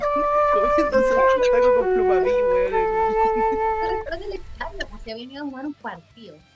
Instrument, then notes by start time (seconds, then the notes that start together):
flute
0.00 D5
0.91 C5
1.37 B4
1.81 F#4
2.23 B4
2.71 A4